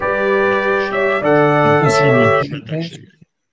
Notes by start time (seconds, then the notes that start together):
0.00 G3 G4 B4 D5
0.91 C#5 E5
1.20 D3 A4 D5 F#5
1.83 A3 C#5 E5
2.12 G4